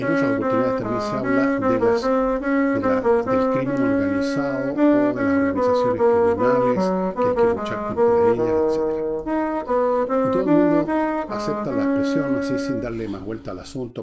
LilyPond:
\new Staff \with { instrumentName = "bassoon" } { \time 4/4 \tempo 4 = 149 cis'4 c'4 gis4 cis'4 | c'8 ais8 c'4 cis'4 c'8 ais8 | c'4 cis'2~ cis'8. d'16~ | d'8. cis'4 b4 ais4 b16~ |
b8. fis4 b8 ais8 gis4 ais16~ | ais8. dis2~ dis16 dis'4 | b4 c'4 d'4 dis'4 | gis4 cis'2. | }